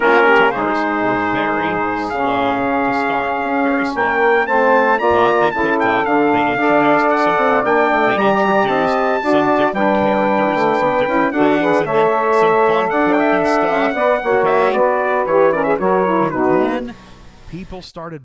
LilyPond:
<<
  \new Staff \with { instrumentName = "trumpet" } { \time 4/4 \tempo 4 = 114 ais'4 c''2. | f''2.~ f''8 g''8~ | g''8 a''4 ais''4 a''8 g''8 f''8~ | f''4. fis''4 g''4 ais''8~ |
ais''8 a''2 g''4.~ | g''4. fis''4 e''4.~ | e''8 fis''8 g''8 fis''2 e''8 | d''4 cis''8 d''16 e''16 cis''4 b'4 | }
  \new Staff \with { instrumentName = "saxophone" } { \time 4/4 f'8 g'8 gis'2.~ | gis'2.~ gis'8 ais'8~ | ais'8 c''4 d''4 a'4.~ | a'8 d''2.~ d''8~ |
d''8 dis''4 d''4 b'4.~ | b'4. a'8 b'8 cis''4.~ | cis''8 d''8 e''4. d''8 cis''4 | b'4. ais'16 gis'16 ais'4 fis'4 | }
  \new Staff \with { instrumentName = "saxophone" } { \time 4/4 cis'4 dis'2. | cis'1~ | cis'8 c'4 f'4 e'4 d'8~ | d'8 a'2 d'4 g'8~ |
g'4. fis'4 d'4.~ | d'4 e'8 fis'8 gis'8 a'4.~ | a'2~ a'8 b'8 fis'4~ | fis'4 g'8 cis'8 fis'8 e'8 dis'4 | }
  \new Staff \with { instrumentName = "bassoon" } { \time 4/4 ais4 gis2 gis,4 | cis2~ cis8 cis'4 ais8~ | ais8 a4 ais4 cis4 d8~ | d8 d'4. c'8 ais8 a8 g8~ |
g8 c'4 d'4 g4. | a8 b8 cis'8 d'4 a4.~ | a8 d'4. cis'8 b8 ais4 | b4 e4 fis4 b,4 | }
>>